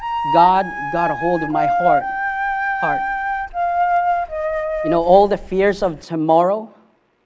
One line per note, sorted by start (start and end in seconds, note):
0.00 0.50 A#5
0.51 1.51 G#5
1.51 2.00 F5
2.00 3.50 G5
3.52 4.27 F5
4.27 5.02 D#5